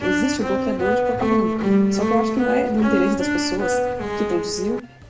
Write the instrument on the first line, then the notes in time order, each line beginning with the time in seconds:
double bass
0.00 D4
0.41 C4
0.79 B3
1.20 A3
1.62 G3
2.00 A3
2.38 B3
2.82 C#4
3.19 D4
3.59 B3
3.99 G#3